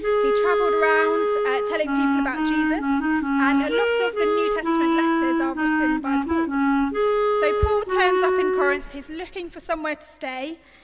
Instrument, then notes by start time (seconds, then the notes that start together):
clarinet
0.00 G#4
1.83 C#4
2.32 D#4
2.78 C#4
3.00 D#4
3.21 C#4
3.68 A#4
4.13 G#4
4.62 E4
5.53 D#4
6.00 C#4
6.25 E4
6.47 C#4
6.91 G#4
7.86 F#4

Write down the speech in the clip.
He traveled around uh, telling people about Jesus. And a lot of the New Testament letters are written by Paul. So, Paul turns up in Corinth. He's looking for somewhere to stay.